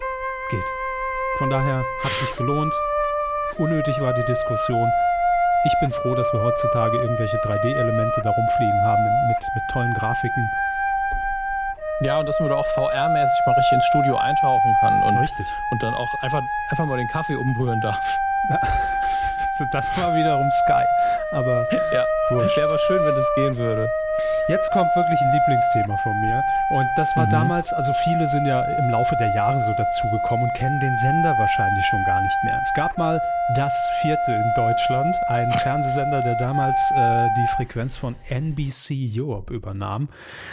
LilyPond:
\new Staff \with { instrumentName = "flute" } { \time 4/4 \tempo 4 = 51 c''2 d''4 dis''4 | f''4 d''4 dis''4 f''4 | g''2 dis''4 f''4 | g''4 gis''2 g''4~ |
g''4 f''4 dis''4 d''4 | dis''4 f''4 g''4. f''8~ | f''2 g''2 | f''2. g''4 | }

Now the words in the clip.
Geht. Von daher hat sich gelohnt. Unnötig war die Diskussion. Ich bin froh, dass wir heutzutage irgendwelche 3D-Elemente da rumfliegen haben mit, mit tollen Grafiken. Ja, und dass man da auch VR-mäßig mal richtig ins Studio eintauchen kann und, richtig. und dann auch einfach, einfach mal den Kaffee umrühren darf. Ja. das war wiederum Sky. Aber ja, wurscht. Wäre aber schön, wenn es gehen würde. Jetzt kommt wirklich ein Lieblingsthema von mir. Und das war mhm. damals, also viele sind ja im Laufe der Jahre so dazugekommen und kennen den Sender wahrscheinlich schon gar nicht mehr. Es gab mal das vierte in Deutschland, ein Fernsehsender, der damals äh, die Frequenz von NBC Europe übernahm.